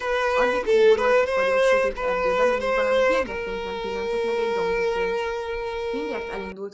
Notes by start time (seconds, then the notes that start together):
0.00 B4
0.66 A4
0.97 B4
1.26 C5
1.96 B4
2.60 C5
3.26 A#4